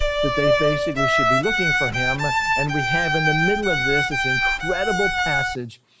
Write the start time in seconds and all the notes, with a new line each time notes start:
0.00 D5
0.96 E5
1.43 F#5
1.93 G5
2.19 A5
2.69 G5
3.62 F#5
4.10 G5
4.60 F#5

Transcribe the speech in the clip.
that they basically should be looking for him. And we have in the middle of this this incredible passage